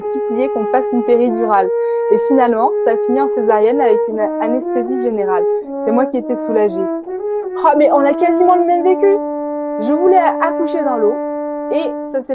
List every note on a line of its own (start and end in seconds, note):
0.00 1.26 G#4
1.26 1.52 F4
1.55 2.56 A#4
2.56 3.59 G#4
3.60 4.10 A#4
4.10 4.61 D#4
4.61 4.84 F4
4.84 5.10 F#4
5.14 5.62 G#4
5.62 6.13 C#4
6.14 6.65 D#4
6.65 7.04 E4
7.06 7.18 F#4
7.18 7.43 G#4
7.43 7.68 F#4
7.70 8.69 E4
8.69 12.28 D4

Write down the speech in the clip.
supplié qu'on me fasse une péridurale. Et finalement, ça a fini en césarienne avec une anesthésie générale. C'est moi qui étais soulagée. Oh, mais on a quasiment le même vécu. Je voulais accoucher dans l'eau et ça s'est